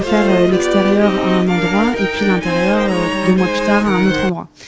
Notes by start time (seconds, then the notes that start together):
0.00 A3 F4 C5 F5
0.28 D#5
0.50 B3 G4 D5
0.99 C4 D#4 D#5
1.45 A#3 D4 A#4 F5
1.92 D#4 G5
2.18 D4
2.40 C4 C5 G#5
2.67 A#3
2.79 G5
2.87 G#3 C#5 A#5
3.12 G3
3.36 G#3 C5 G#5
3.85 D#3 A#4 F#5
4.07 C5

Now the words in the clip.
faire l'extérieur à un endroit et puis l'intérieur deux mois plus tard à un autre endroit.